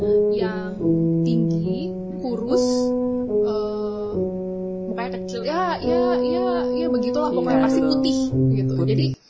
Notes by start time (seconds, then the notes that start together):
0.00 G#3
0.38 F#3
0.81 E3
1.63 F#3
2.48 B3
3.27 G#3
4.14 F#3
5.83 B3
7.48 C4
8.31 C3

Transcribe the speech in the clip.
yang tinggi, kurus, eh mukanya kecil. Ya, ya, ya, ya begitulah pokoknya Iya, pasti betul. putih gitu. Putih. Jadi